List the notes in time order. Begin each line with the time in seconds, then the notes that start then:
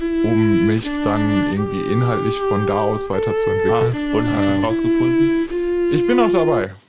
0.00 E4
0.84 D4
1.56 G4
3.13 A4
3.92 D4
4.69 E4
5.50 F4